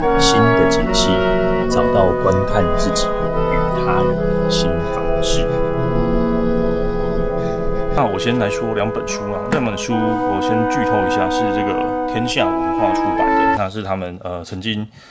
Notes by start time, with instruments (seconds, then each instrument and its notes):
0.00 bassoon A#3, clarinet C#4, oboe C#5, flute F#5
0.41 flute E5
0.82 bassoon F#3, clarinet F#4, oboe A#4
1.67 bassoon B3, oboe B4, flute D#5
2.47 bassoon G#3, clarinet G#4
3.30 bassoon B3, clarinet A4
3.71 clarinet F#4
4.11 bassoon E3, clarinet G#4, flute E5
9.07 bassoon G#3
9.86 bassoon B3, clarinet D#4, flute F#5
12.35 bassoon E4, clarinet E4, flute G#5
12.76 bassoon D#4
13.15 bassoon C#4, oboe A4, flute A5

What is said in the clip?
心的解析，找到观看自己与他人的新方式。那我先来说两本书啊，那本书我先剧透一下，是这个天下文化出版的，那是他们呃曾经